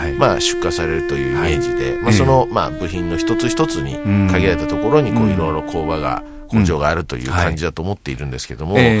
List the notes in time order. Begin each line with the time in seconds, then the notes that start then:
0.00 F4
2.60 D#4
2.94 E4
3.89 D4